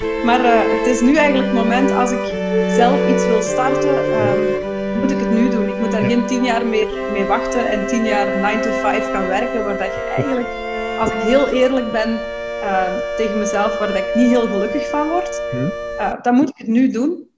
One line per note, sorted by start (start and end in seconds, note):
0.00 1.13 A3
0.00 1.17 E4
0.00 1.13 A4
0.00 1.17 C5
1.13 2.29 G3
1.13 2.30 G4
1.13 2.30 B4
1.13 6.93 D5
2.30 3.46 F#3
2.30 3.45 A4
2.30 2.88 A4
2.90 3.45 B4
3.45 4.62 D3
3.45 4.04 G4
3.45 4.60 C5
4.04 4.62 F#4
4.62 6.90 G3
4.62 10.38 G4
4.62 6.93 B4
6.90 9.79 C4
6.90 11.54 C5
6.90 10.39 E5
9.79 10.37 A#3
10.37 11.53 A3
10.37 16.12 F4
10.37 11.53 F5
11.53 16.12 A#3
11.53 16.12 A#4
11.53 16.12 D5